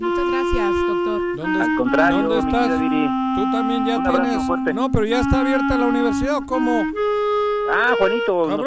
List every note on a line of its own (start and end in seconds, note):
0.00 1.39 F4
1.40 1.82 D#4
1.82 2.28 C#4
2.32 5.07 C4
5.07 6.45 C#4
6.49 6.92 D#4
6.92 7.84 G#4
7.84 8.30 A#4